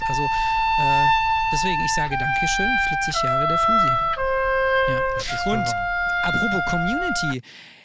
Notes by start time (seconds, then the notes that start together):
0.00 A5
2.10 G5
3.13 E5
4.16 C5
5.27 F5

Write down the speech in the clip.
Also äh, deswegen, ich sage Dankeschön, 40 Jahre der Flusi. Ja. Und wahr. apropos Community,